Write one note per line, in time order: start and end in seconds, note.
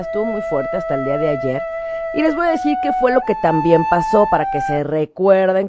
0.00 2.40 E5
2.42 3.21 F#5
3.21 4.39 A5
4.39 4.79 G5